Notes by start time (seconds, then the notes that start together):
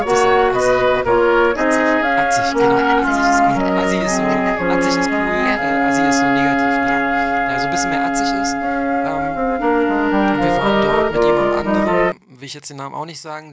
0.00 A#3 F#4 C#5 F#5
0.53 B3 B4 D#5
1.04 A#3 F4 A#4 C#5
1.53 C4 D#4 G#4 D#5
2.01 C#4 F5
2.53 A#3 A#4 F#5
3.02 G#3 F4
3.09 F5
3.53 F#3 A#4 D#5
4.05 C4 G#4
4.57 F3 C#4 C#5
5.08 G#3 D#5
5.33 C4
5.56 C#3 C#4 F5
8.60 C#4
9.34 C4
9.58 A#3 D4 A#4
9.88 G#3
10.10 G3 G5
10.36 F3 F5
10.60 G3 G4 D#5
10.88 A3
11.11 A#3 F4 D5
11.39 G#3
11.63 G3 D#4 D#5
11.85 F3 F4 A4